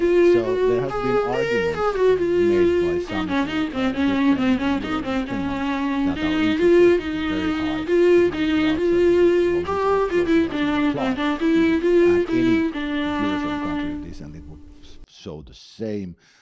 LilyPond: \new Staff \with { instrumentName = "viola" } { \time 4/4 \tempo 4 = 137 f'4 fis'4 gis'4 ais'4 | gis'8 fis'8 f'2 dis'8 cis'8 | dis'8 c'8 cis'4 c'8 cis'8 dis'8 c'8 | cis'2 dis'4 f'4 |
dis'2 f'4 dis'4 | f'2 g'4 f'8 e'8 | d'4 c'8 d'8 e'4 f'4 | e'4 d'2. | }